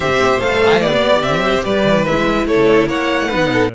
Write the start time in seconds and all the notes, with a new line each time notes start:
0.00 C4 G4 C5 E5
0.40 A3 A4 F5
0.79 B3 G4 D5
1.22 C4 E5
1.44 C5
1.64 G3 B4 D5
2.05 G#3 E4 E5
2.46 A3 A4 C#5
2.86 A#3 C#5 F#5
3.28 B3 D#4 B4
3.52 A4